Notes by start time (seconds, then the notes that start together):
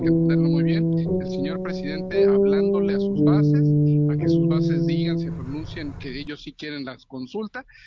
0.00 E3
1.07 F#3
2.12 G3
3.14 D3
4.21 E3